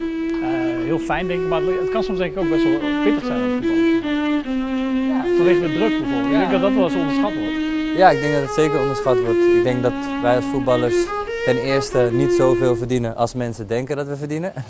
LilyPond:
\new Staff \with { instrumentName = "viola" } { \time 4/4 \tempo 4 = 149 e'2. fis'4~ | fis'2 e'4 d'4 | b4 e'4 d'4 c'4~ | c'4 f'4 dis'4 cis'4 |
c'4 cis'4 dis'2 | ais'4 gis'4. fis'8 f'4 | cis'2~ cis'8 dis'8 f'8 gis'8 | ais'4 gis'8 fis'8 f'2 | }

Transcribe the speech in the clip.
eh, heel fijn, denk ik, maar het kan soms denk ik ook best wel pittig zijn om voetballer te zijn. Ja, Vanwege de druk bijvoorbeeld. Ja. Ik denk dat dat wel eens onderschat wordt. ja, ik denk dat het zeker onderschat wordt. Ik denk dat wij als voetballers ten eerste niet zoveel verdienen als mensen denken dat we verdienen.